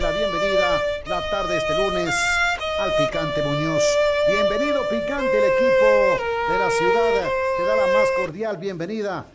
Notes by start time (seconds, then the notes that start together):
0.00 D5
1.06 D#5
2.05 F5
2.59 D#5
3.12 D5
5.17 C5
6.18 A#4
7.23 C5